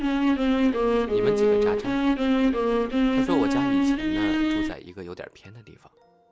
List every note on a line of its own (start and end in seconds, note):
0.00 0.36 C#4
0.36 0.72 C4
0.73 1.08 A#3
1.08 1.80 G#3
1.84 2.16 C#4
2.16 2.52 C4
2.53 2.89 A#3
2.91 3.26 C4
3.26 3.97 C#4
3.97 4.70 D#4